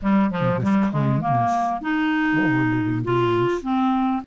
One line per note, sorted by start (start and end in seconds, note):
0.02 0.30 G3
0.30 0.61 F3
0.61 0.91 G3
0.91 1.21 G#3
1.21 1.81 A#3
1.81 3.02 D#4
3.04 3.62 F4
3.62 4.22 C4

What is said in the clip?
with kindness to all living beings.